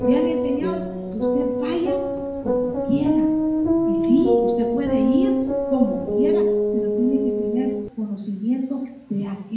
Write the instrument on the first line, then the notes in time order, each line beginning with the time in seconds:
tuba
0.00 B3
0.61 F#3
1.20 B3
1.84 C#4
2.45 B3
2.73 C#4
3.04 D#4
3.65 E4
4.25 A#3
4.85 C4
5.47 C#4
6.06 G#3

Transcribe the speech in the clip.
Le han enseñado que usted vaya como quiera. Y sí, usted puede ir como quiera, pero tiene que tener conocimiento de a qué